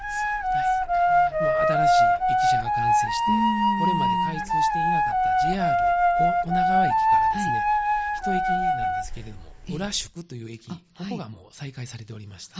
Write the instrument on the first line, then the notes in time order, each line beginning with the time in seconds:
flute
0.00 G#5
0.41 F#5
0.87 F5
1.31 D#5
1.73 F5
2.18 F#5
2.64 G#5
3.06 A#5
4.33 G#5
4.48 A5
4.70 G#5
5.10 F#5
5.58 F5
6.48 F#5
6.89 A5
7.33 G#5
8.19 F#5